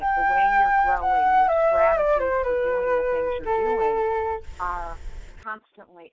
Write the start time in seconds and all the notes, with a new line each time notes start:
0.00 G5
1.00 F#5
1.48 E5
1.97 D5
2.19 C5
2.43 B4
3.44 A4